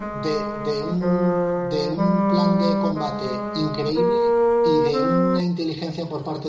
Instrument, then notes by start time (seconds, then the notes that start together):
bassoon
0.00 G#3
1.00 F3
1.96 G3
2.94 G#3
3.94 A#3
4.92 C4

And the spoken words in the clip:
de, de, un, de un plan de combate increíble y de una inteligencia por parte